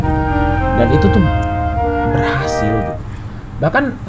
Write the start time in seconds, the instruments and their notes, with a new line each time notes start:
0.00 clarinet D#4, bassoon D#4, oboe A#4, flute G5
0.28 bassoon D4
0.59 bassoon C4, oboe C5
0.89 bassoon A#3
1.18 bassoon G#3, flute F5
1.76 bassoon A#3, clarinet D4, oboe A#4
2.09 oboe G#4
2.36 bassoon D#3, clarinet A#3, oboe G4, flute D#5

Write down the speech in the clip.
gitu. Dan itu tuh berhasil gitu. Bahkan